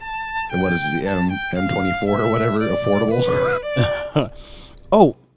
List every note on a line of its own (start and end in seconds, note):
0.00 0.49 A5
0.49 1.01 G5
1.04 1.29 A5
1.29 1.55 G5
1.55 2.06 F5
2.06 2.58 E5
2.60 3.11 D5
3.11 3.62 B4
3.62 4.14 D5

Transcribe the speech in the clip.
what is it, the M M24 or whatever affordable. Oh,